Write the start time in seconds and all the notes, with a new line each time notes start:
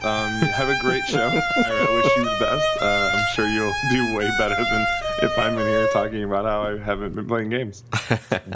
0.00 G5
1.14 F5
1.69 C#5
2.23 D#5
2.79 F5
3.35 G#5
4.20 F#5
4.47 F5
5.01 D#5
5.56 C#5